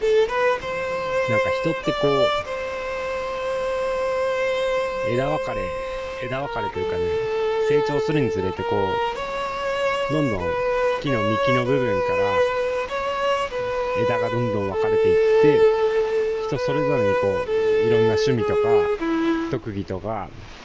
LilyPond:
\new Staff \with { instrumentName = "violin" } { \time 4/4 \tempo 4 = 98 a'8 b'8 c''2 d''4 | c''1~ | c''2~ c''8 ais'8 a'4~ | a'2 ais'4 cis''4~ |
cis''4 b'4 cis''4 b'4~ | b'4 cis''4 b'2 | a'2. b'4~ | b'8 a'4. gis'4 e'4 | }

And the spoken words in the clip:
なんか人ってこう、枝分かれ、枝分かれというかね、成長するにつれてこう、どんどん木の幹の部分から枝がどんどん分かれていって、人それぞれにこう、いろんな趣味とか、特技とか、